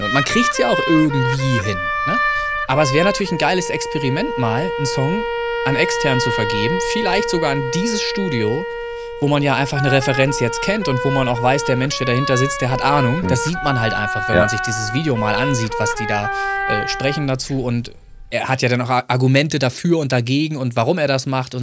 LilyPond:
\new Staff \with { instrumentName = "oboe" } { \time 4/4 \tempo 4 = 111 dis''8 d''8 c''4 ais'8 c''8 d''4~ | d''4 c''4 ais'2~ | ais'1~ | ais'1~ |
ais'2 fis'8 gis'8 ais'4 | b'4 ais'4 cis''4. b'8~ | b'8 ais'8 fis'2. | b'4 ais'8 gis'8 g'2 | }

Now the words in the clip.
Und man kriegt's ja auch irgendwie hin. Ne? Aber es wäre natürlich ein geiles Experiment mal, einen Song an extern zu vergeben, vielleicht sogar an dieses Studio, wo man ja einfach eine Referenz jetzt kennt und wo man auch weiß, der Mensch, der dahinter sitzt, der hat Ahnung. Mhm. Das sieht man halt einfach, wenn ja. man sich dieses Video mal ansieht, was die da äh, sprechen dazu und er hat ja dann auch Argumente dafür und dagegen und warum er das macht und